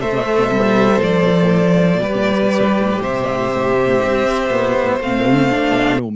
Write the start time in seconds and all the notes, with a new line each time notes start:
0.00 A3 A4 C5 E5
0.51 G3
1.00 F3 D5
1.99 G3 G4 B4
3.01 C3 C5 E5
4.01 C4
4.50 B3
5.00 A3 C4 F5
5.50 D4